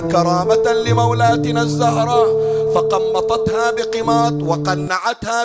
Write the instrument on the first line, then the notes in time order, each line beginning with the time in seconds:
tuba
0.00 E3
0.43 A3
0.86 A2
1.25 D3
2.11 A3
4.04 D3